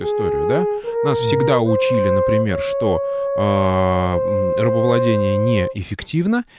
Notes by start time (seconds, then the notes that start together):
0.00 G#4
0.84 A#4
1.65 C5
2.47 C#5
4.11 C5